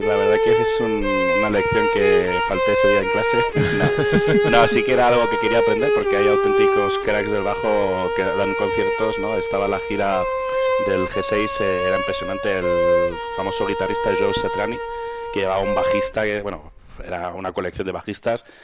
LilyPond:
\new Staff \with { instrumentName = "violin" } { \time 4/4 \tempo 4 = 119 a'2 c''4 ais'4 | gis'8 ais'8 c''4 ais'4 gis'4~ | gis'2 ais'4. gis'8 | g'2 ais'2~ |
ais'1 | c''2 cis''2~ | cis''4 c''4 ais'2~ | ais'2. c''4 | }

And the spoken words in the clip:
La verdad que es una lección que falté ese día en clase. no. sí que era algo que quería aprender porque hay auténticos cracks del bajo que dan conciertos, ¿no? Estaba la gira del G6, eh, era impresionante el famoso guitarrista Joe Satriani que llevaba un bajista bueno, era una colección de bajistas